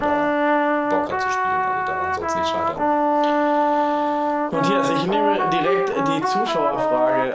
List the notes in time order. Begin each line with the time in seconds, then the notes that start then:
0.00 D4
1.10 F#4
2.21 E4
2.78 D4
4.51 C#4
5.11 D4
5.38 F#4
5.64 G4
5.94 C#4
6.21 F#4
6.46 E4
6.74 D#4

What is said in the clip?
da Bock hat zu spielen. Also daran soll es nicht scheitern. Matthias, ich nehme direkt die Zuschauerfrage